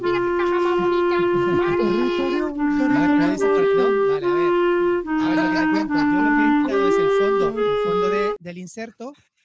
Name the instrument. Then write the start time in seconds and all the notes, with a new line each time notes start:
clarinet
0.00 F4
2.55 D4
3.37 G4
4.20 F4
5.03 D#4
5.86 D4
6.69 G4
7.53 G#4